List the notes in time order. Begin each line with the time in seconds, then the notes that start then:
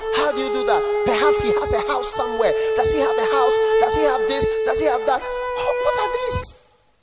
0.00 A4
0.30 G#4
2.12 A4
5.20 B4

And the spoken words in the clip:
How do you do that? Perhaps he has a house somewhere. Does he have a house? Does he have this? Does he have that? What are these?